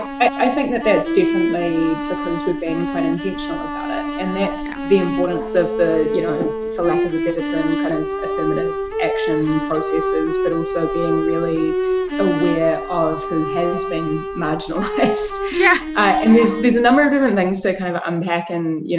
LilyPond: \new Staff \with { instrumentName = "viola" } { \time 4/4 \tempo 4 = 114 cis'4. d'8 e'4 d'4~ | d'4 cis'4 d'2~ | d'4 cis'4 a2~ | a4 f'8 e'8 d'4 g'4~ |
g'4 a'4 d'8 g'4 fis'8 | g'2 fis'4 d'4 | g'1 | gis'4 g'8 f'8 dis'2 | }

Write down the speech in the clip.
I, I, think that that's definitely because we've been quite intentional about it. And that's yeah. the importance of the, you know, for lack of a better term, kind of affirmative action processes, but also being really aware of who has been marginalized. Yeah. Uh, and there's there's a number of different things to kind of unpack and you